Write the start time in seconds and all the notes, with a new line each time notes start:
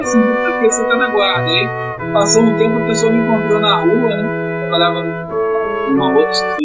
0.00 B3 F#4 B4 D5
0.69 D#5
1.34 B2
1.65 A4
1.98 E3 E4 G#4 B4
5.26 A3 A4 C#5
5.63 G#3
5.93 F#3 F#4 D5